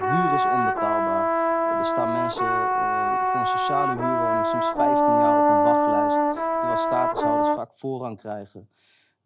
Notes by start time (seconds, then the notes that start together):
0.00 F#4
0.76 E4
2.37 F#4
3.98 E4
4.76 D4
6.35 E4
7.20 D4